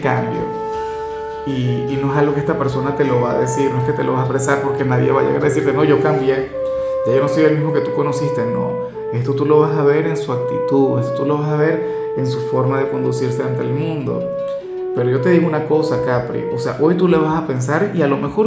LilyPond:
\new Staff \with { instrumentName = "horn" } { \time 4/4 \tempo 4 = 111 a'2. gis'4~ | gis'4 a'2. | gis'4 a'4 g'2 | c''2 b'2~ |
b'8 a'8 gis'2 b'4 | cis''4 a'2.~ | a'2 cis''4 fis'4 | b'8 ais'8 b'4 ais'4 fis'4 | }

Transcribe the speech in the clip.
cambio. Y, y, no es algo que esta persona te lo va a decir, no es que te lo vas a expresar porque nadie va a llegar a decirte, no, yo cambié, ya yo no soy el mismo que tú conociste, no. Esto tú lo vas a ver en su actitud, esto tú lo vas a ver en su forma de conducirse ante el mundo. Pero yo te digo una cosa, Capri, o sea, hoy tú le vas a pensar y a lo mejor